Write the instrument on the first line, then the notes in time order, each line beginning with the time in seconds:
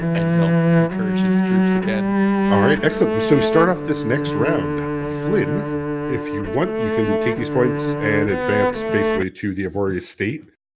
cello
0.00 E3
0.90 F#3
1.84 G3
2.77 A3
3.67 D3
6.46 A3
7.36 D3
8.30 B3
8.74 A3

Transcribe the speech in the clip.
And he'll encourage his troops again. All right, excellent. So we start off this next round. Flynn, if you want, you can take these points and advance basically to the Avoria state.